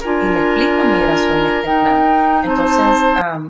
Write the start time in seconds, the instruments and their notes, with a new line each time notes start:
0.00 bassoon D4, clarinet F4, oboe A#4, flute G#5
1.64 bassoon D#4, clarinet D#4, flute G5
2.44 bassoon C4, oboe C5, flute A5